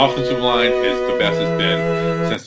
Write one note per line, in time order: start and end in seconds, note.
0.00 1.19 B3
0.00 1.18 F#4
0.00 2.35 B4
0.00 1.20 D#5
1.20 2.35 E3
1.20 2.35 G#4
1.20 2.35 E5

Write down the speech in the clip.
offensive line is the best it's been since